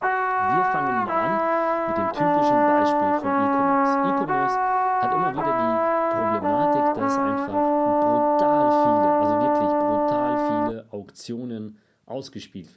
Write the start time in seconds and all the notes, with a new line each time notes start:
0.02 F#4
1.07 E4
2.15 D4
3.21 C#4
4.28 F#4
5.39 E4
6.41 D4
6.98 C#4
7.50 D4